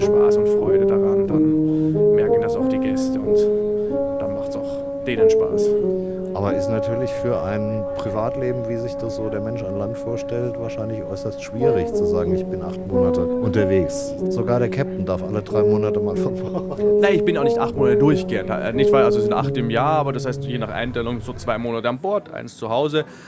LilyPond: \new Staff \with { instrumentName = "tuba" } { \time 4/4 \tempo 4 = 93 gis4 g4 dis4 gis8 ais8 | c'4 gis4 cis'2 | a8 gis8 fis4 cis'2~ | cis'1~ |
cis'2 ais8 gis8 fis4 | b4 cis'4 fis2 | gis4 fis4 gis4 ais8 gis8 | fis4 gis4 cis2 | }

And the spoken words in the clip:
Spaß und Freude daran, dann merken das auch die Gäste und dann macht es auch denen Spaß. Aber ist natürlich für ein Privatleben, wie sich das so der Mensch an Land vorstellt, wahrscheinlich äußerst schwierig zu sagen, ich bin acht Monate unterwegs. Sogar der Captain darf alle drei Monate mal von Bord. Nein, ich bin auch nicht acht Monate durchgehend. Äh, nicht weil, also es sind acht im Jahr, aber das heißt je nach Einteilung so zwei Monate an Bord, eins zu Hause.